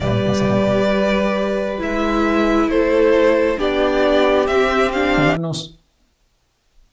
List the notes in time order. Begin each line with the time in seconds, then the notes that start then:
0.00 G3 G4 B4 D5
1.78 G#3 E4 E5
2.68 A3 A4 C5
3.57 B3 D4 G4 D5
4.46 C4 E5
4.92 D4 F5